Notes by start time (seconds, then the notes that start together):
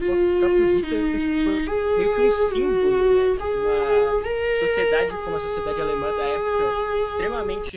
0.00 F4
0.83 D#4
1.67 G#4
2.51 F#4
3.39 G#4
4.24 A#4
5.10 G#4